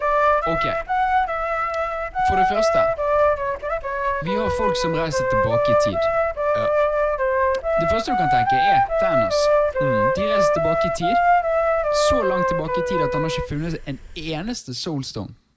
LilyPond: \new Staff \with { instrumentName = "flute" } { \time 4/4 \tempo 4 = 142 d''4 e''4 fis''4 e''4~ | e''4 fis''4 e''4 d''4 | cis''8 d''16 e''16 cis''4 b'2 | c''4 d''4 e''4 d''4~ |
d''4 c''4 e''4 fis''4 | g''4 e''4 d''4 c''4 | d''4 e''4 f''4 e''4 | d''4 c''4 b'2 | }